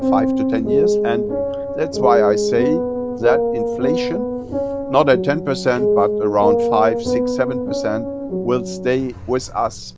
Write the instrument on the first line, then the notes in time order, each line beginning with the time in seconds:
tuba
0.00 C4
0.64 G#3
1.29 C#4
1.94 G#3
2.57 B3
3.22 A#3
3.80 B3
4.51 C#4
5.11 F#3
5.75 G#3
6.40 A#3
7.05 B3
7.66 C#4
8.29 F#3